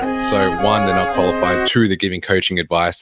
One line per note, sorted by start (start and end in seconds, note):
0.00 0.57 C4
0.00 1.41 G#4
0.00 0.56 D#5
0.00 0.57 G#5
0.57 1.13 C#4
0.57 1.12 C#5
0.57 1.13 F5
1.12 1.68 C4
1.12 1.68 C5
1.12 1.68 D#5
1.41 1.68 F#4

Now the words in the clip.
so one, they're not qualified. Two, they're giving coaching advice.